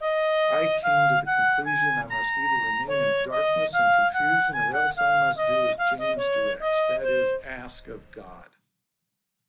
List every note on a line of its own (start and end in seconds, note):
0.00 0.82 D#5
0.82 1.23 F5
1.25 1.64 F#5
1.64 2.05 G#5
2.09 2.87 A#5
2.87 3.29 C#5
3.29 3.70 D#5
3.72 4.12 F5
4.12 4.52 F#5
4.52 4.72 G#5
4.72 4.93 F#5
4.96 5.35 F5
5.35 5.76 D#5
5.77 5.97 F5
5.98 6.16 D#5
6.16 6.57 C#5
6.60 7.01 D#5
7.01 7.42 C5